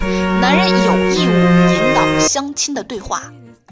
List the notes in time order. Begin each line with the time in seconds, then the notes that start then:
0.00 F#3 F#4 A#4 C#5
1.14 F3 C5 D#5
1.75 D#3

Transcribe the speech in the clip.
男人有义务引导相亲的对话，